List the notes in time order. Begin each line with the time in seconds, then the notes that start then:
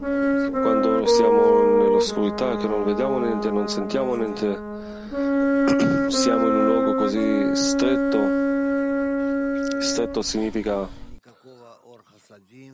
0.00 C#4
0.52 C4
1.04 A#3
2.05 G#3
5.10 C#4
6.11 C4
7.13 C#4